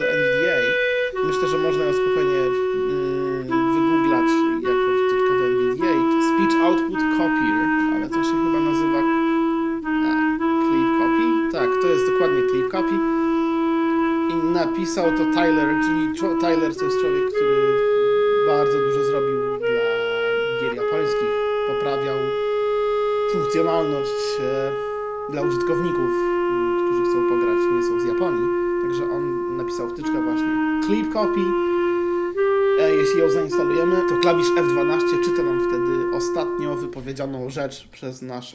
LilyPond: \new Staff \with { instrumentName = "clarinet" } { \time 4/4 \tempo 4 = 52 b'4 fis'2 e'4 | fis'4 e'4 dis'4 e'4~ | e'8 dis'8 e'4 fis'4 e'4~ | e'4 dis'4 e'8 fis'8 gis'4~ |
gis'4 ais'4 gis'2~ | gis'2 f'2~ | f'2 dis'4 f'4 | g'4 f'2. | }